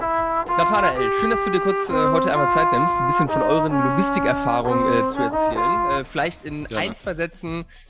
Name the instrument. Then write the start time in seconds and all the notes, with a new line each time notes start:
trombone
0.00 E4
0.47 F4
0.94 G4
1.88 C4
2.34 F4
3.27 D#4
3.70 C#4
4.68 C4
5.14 C#4
5.31 D#4
5.55 F4